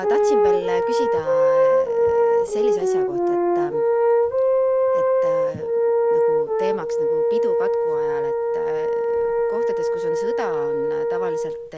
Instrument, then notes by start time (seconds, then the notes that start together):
horn
0.01 G#4
0.61 A#4
1.24 C5
1.86 A#4
2.47 G#4
2.78 F#4
3.09 F4
3.70 A#4
4.30 C5
5.58 A#4
6.47 A4
6.79 A#4